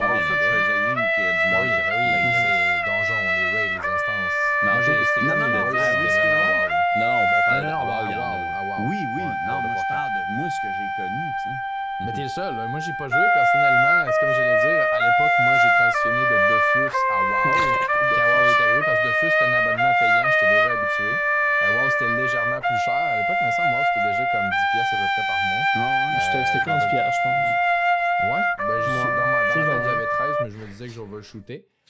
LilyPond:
\new Staff \with { instrumentName = "trumpet" } { \time 4/4 \tempo 4 = 63 d''4 e''4 f''4 e''4 | d''2 dis''4 f''4 | g''1~ | g''4.~ g''16 f''4 dis''4 f''16~ |
f''8. d''4 c''4 d''4 dis''16~ | dis''8. f''8 dis''8 d''2 f''16~ | f''4.~ f''16 g''2~ g''16 | f''2 d''2 | }